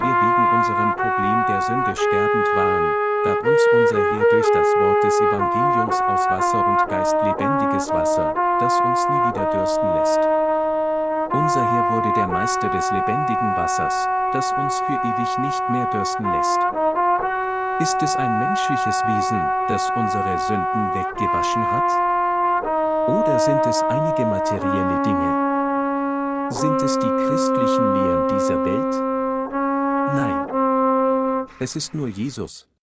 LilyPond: \new Staff \with { instrumentName = "trombone" } { \time 4/4 \tempo 4 = 61 f'4 fis'4 gis'4. ais'8 | gis'16 ais'16 gis'4 f'8 fis'8 f'8 dis'8 cis'8 | dis'8 f'4 dis'2 f'8~ | f'8 fis'2.~ fis'8~ |
fis'8 f'8 dis'16 f'16 fis'2~ fis'8~ | fis'4. f'4. dis'4~ | dis'4 cis'2 c'4~ | c'2 cis'4 c'4 | }